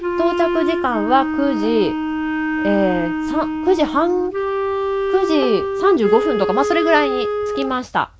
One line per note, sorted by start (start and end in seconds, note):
0.00 0.86 F4
0.88 4.31 D#4
4.31 6.00 G4
6.00 7.71 G#4